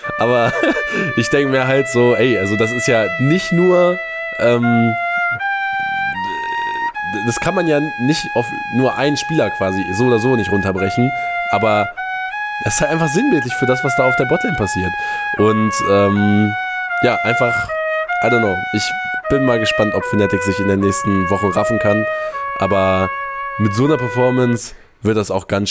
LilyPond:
\new Staff \with { instrumentName = "trumpet" } { \time 4/4 \tempo 4 = 78 d''2 e''2~ | e''2 f''4 g''4 | ais''4 gis''2.~ | gis''2 f''4. fis''8 |
gis''4. fis''8 f''8 fis''8 gis''4 | cis''4 fis''4 f''4 dis''8 f''8 | fis''4 dis''4 b'4 cis''4 | dis''4 cis''2 b'4 | }